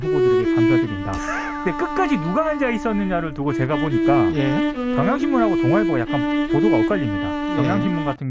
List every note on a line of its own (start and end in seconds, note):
0.02 0.43 F#4
0.43 0.86 E4
0.86 3.45 D4
3.48 3.69 E4
3.69 3.90 D4
3.90 4.33 E4
4.35 4.74 D4
4.74 5.17 B3
5.20 6.06 E4
6.07 6.49 D4
6.49 6.90 E4
6.90 8.16 D4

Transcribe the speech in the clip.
후보들에게 감사드린다. 근데 끝까지 누가 앉아 있었느냐를 두고 제가 보니까 예. 경향신문하고 동아일보가 약간 보도가 엇갈립니다. 예. 경향신문 같은